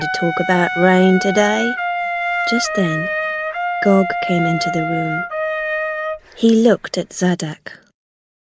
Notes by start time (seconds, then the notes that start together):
0.00 F#5
1.76 F5
2.64 D#5
3.53 F5
5.30 D#5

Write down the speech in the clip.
to talk about rain today. Just then, Gog came into the room. He looked at Zadak.